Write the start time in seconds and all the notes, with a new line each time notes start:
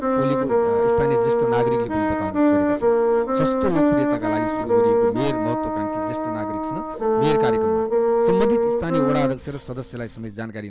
0.00 C4
0.48 A#3
1.88 D#4
2.33 D4
2.80 A#3
3.25 C4
3.73 D4
4.21 D#4
4.67 A#3
5.12 D#4
6.99 A3
7.89 A#3
8.88 C4